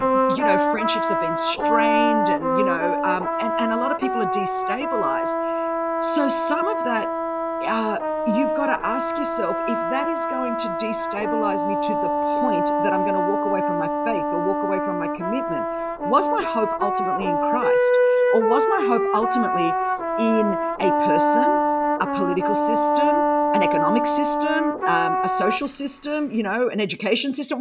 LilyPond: \new Staff \with { instrumentName = "trombone" } { \time 4/4 \tempo 4 = 75 c'8 d'8 e'4 d'4 c'8 d'8 | e'4 fis'4 e'2~ | e'2 dis'4 e'4~ | e'2 d'2~ |
d'2. e'4 | d'8 e'8 fis'8 d'8 b'4 a'8 g'8 | fis'4 e'4 d'4. cis'8 | d'2. fis'4 | }